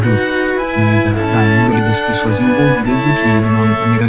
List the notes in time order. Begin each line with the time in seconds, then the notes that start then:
0.00 D#4 F#4 B4 F#5
0.55 E4 G#5
1.15 C#4 A4 A5
1.70 D4 F#5
2.28 B3 B4 G#5
2.85 A3 E4 C#5 A5
3.43 A4 E5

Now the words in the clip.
do, né, da, da, índole das pessoas envolvidas do que de uma maneira